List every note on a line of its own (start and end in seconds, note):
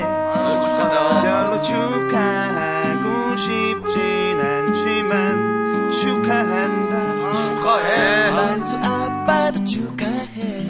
0.00 1.90 D#4
1.90 3.81 G4
3.83 8.59 G#4
8.59 9.51 F#4